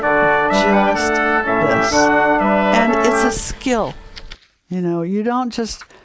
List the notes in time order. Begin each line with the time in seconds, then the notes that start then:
0.00 D3 D4 F#4 D5
0.49 G3 B4 E5
0.72 F#5
0.86 G5
0.93 A3 A4 F#5
1.43 A2 C#4 E5
1.68 G4
1.89 D3 D4 F#4 F#5
2.39 G3 B4 E5
2.86 A3 C#4 A4
3.11 G4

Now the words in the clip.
It's just this. And it's a skill. You know, you don't just,